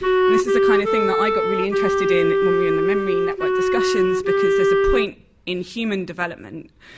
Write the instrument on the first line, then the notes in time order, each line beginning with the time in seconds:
clarinet
0.01 F#4
0.45 G4
0.83 A4
1.69 G4
3.37 F#4
4.23 G4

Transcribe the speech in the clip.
And this is the kind of thing that I got really interested in when we were in the memory network discussions, because there's a point in human development